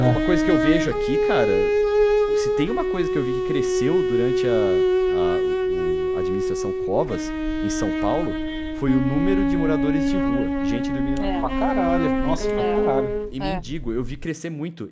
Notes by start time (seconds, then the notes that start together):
0.00 D#4
0.89 G#4
2.67 F#4
7.09 D#4
8.85 C#4
11.48 C4
12.39 G#3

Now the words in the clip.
Uma coisa que eu vejo aqui, cara, se tem uma coisa que eu vi que cresceu durante a, a, o, a administração Covas, em São Paulo, foi o número de moradores de rua, gente dormindo é. na rua. Pra caralho, nossa, pra é. caralho. E é. mendigo, eu vi crescer muito.